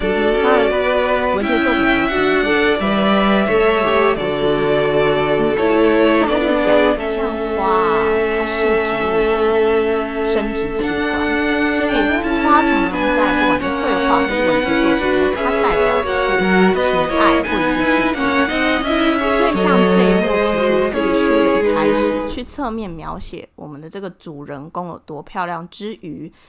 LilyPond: <<
  \new Staff \with { instrumentName = "violin" } { \time 4/4 \tempo 4 = 86 d''2 g''4 fis''4 | e''2 d''2 | cis''4 d''4 e''2~ | e''2.~ e''8 fis''8~ |
fis''4 g''8 a''4 gis''4 fis''8~ | fis''2 e''4 fis''4 | dis''4 gis''4 fis''4 e''4 | dis''2 cis''4 b'4 | }
  \new Staff \with { instrumentName = "violin" } { \time 4/4 a'4 b'4 e''4. d''8~ | d''4 cis''4 a'2~ | a'4. gis'8 a'2~ | a'1~ |
a'2~ a'8 b'4 cis''8~ | cis''8 b'2 cis''4 ais'8 | b'8 cis''8 b'4 cis''8 dis''4 cis''8~ | cis''4 c''4 gis'2 | }
  \new Staff \with { instrumentName = "viola" } { \time 4/4 fis'2 e'4 fis'8 a'8 | b'4 a'8 g'8 fis'2 | e'4 d'4 cis'2~ | cis'2.~ cis'8 d'8~ |
d'4. e'4 d'4 cis'8~ | cis'8 dis'8 e'8 fis'8 gis'4 fis'4~ | fis'8 e'8 dis'4 cis'8 dis'8 e'8 gis'8 | a'4 gis'8 fis'8 e'4 dis'4 | }
  \new Staff \with { instrumentName = "cello" } { \time 4/4 d'8 cis'8 b4 cis'4 d'4 | g4 a4 d2 | a4 b4 a2~ | a2.~ a8 d'8~ |
d'4. cis'4 b4 ais8~ | ais8 b8 cis'8 d'8 cis'8 b8 ais8 fis8 | b8 ais8 b8 e'8 ais8 c'8 cis'4 | fis4 gis4 cis'4 gis4 | }
>>